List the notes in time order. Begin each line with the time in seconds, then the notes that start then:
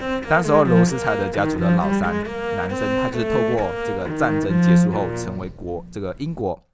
0.00 C4
0.24 A#3
0.44 G#3
0.66 F3
0.88 A#3
1.36 D#3
1.59 F3
1.81 G3
2.05 G#3
2.25 A#3
2.70 C4
3.13 A3
3.60 A#3
4.08 D#3
4.48 F3
4.96 A#2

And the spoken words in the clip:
当时候罗斯柴尔德家族的老三男生，他就是透过这个战争结束后，成为国这个英国。